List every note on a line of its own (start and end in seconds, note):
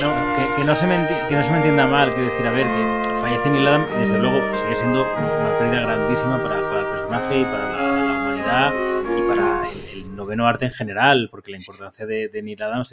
0.00 0.64 D4
0.00 0.68 F4
0.00 1.94 A#4
0.00 0.65 F5
0.64 1.29 D#4
0.64 1.31 D#4
0.64 1.30 G5
1.30 2.59 A#3
1.30 1.95 D4
1.30 1.95 F5
1.94 2.59 G4
1.94 3.23 C5
1.94 3.21 D#5
2.59 3.23 A3
2.59 3.88 F4
3.21 3.55 A#3
3.21 4.84 A#4
3.21 3.86 D5
3.57 3.89 G#3
3.90 4.54 G3
3.90 7.76 D#4
3.90 4.22 D#5
4.22 4.52 D5
4.52 5.18 G#3
4.52 5.16 C5
4.84 5.80 G#4
5.16 7.11 D#3
5.16 7.09 A#4
5.84 7.11 G4
7.11 7.75 C4
7.11 8.73 G#4
7.11 7.77 F#5
7.75 8.39 C#4
7.75 8.36 F5
8.36 9.04 G#3
8.36 9.03 C4
8.36 9.00 D#5
8.74 9.06 F#4
9.03 9.37 A#3
9.03 9.36 C#4
9.03 9.70 F4
9.03 9.67 C#5
9.37 9.69 G#3
9.37 9.73 F4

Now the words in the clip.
no, que, que no se me que no se me entienda mal, quiero decir, a ver, que fallece Neil Adam y desde luego sigue siendo una, una pérdida grandísima para, para el personaje y para la, la humanidad y para el, el noveno arte en general, porque la importancia de, de Neil Adams